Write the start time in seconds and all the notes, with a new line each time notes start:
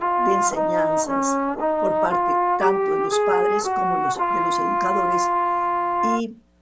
0.00 F4
0.55 D#4
1.06 C#4
1.59 D#4
2.10 F4
2.61 G4
3.11 G#4
3.64 F#4
4.18 F4